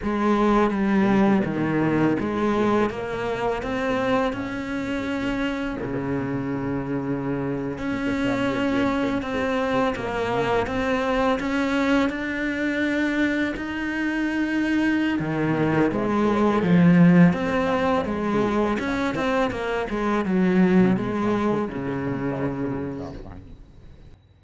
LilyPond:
\new Staff \with { instrumentName = "cello" } { \time 4/4 \tempo 4 = 83 gis4 g4 dis4 gis4 | ais4 c'4 cis'2 | cis2~ cis8. cis'4~ cis'16~ | cis'8. c'4 ais4 c'4 cis'16~ |
cis'8. d'2 dis'4~ dis'16~ | dis'4 dis4 gis4 f4 | c'4 gis4 cis'8 c'8 ais8 gis8 | fis4 gis4 cis2 | }